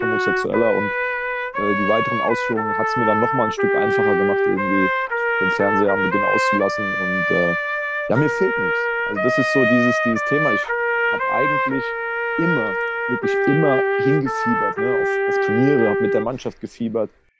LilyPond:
\new Staff \with { instrumentName = "trumpet" } { \time 4/4 \tempo 4 = 118 fis'4 b'2 cis''4~ | cis''8 b'8 a'2 g'4~ | g'4 c''4 ais'4 a'8 ais'8 | c''4 d''2. |
ais'2 dis''2 | d''4 ais'4 c''4 ais'4~ | ais'2 g'2 | a'4 g'2. | }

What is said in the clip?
Homosexueller und äh, die weiteren Ausführungen hat es mir dann noch mal ein Stück einfacher gemacht, irgendwie den Fernseher am Beginn auszulassen und äh, ja, mir fehlt nichts. Also das ist so dieses dieses Thema. Ich habe eigentlich immer wirklich immer hingefiebert, ne, auf, auf Turniere, habe mit der Mannschaft gefiebert,